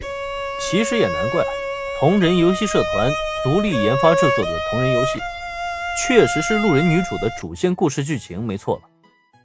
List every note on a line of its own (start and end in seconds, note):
0.02 2.21 C#5
2.21 3.69 D#5
3.71 4.42 C#5
4.42 5.16 D#5
5.18 7.40 F5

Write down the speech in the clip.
其实也难怪。同人游戏社团独立研发制作的同人游戏，确实是路人女主的主线故事剧情，没错了。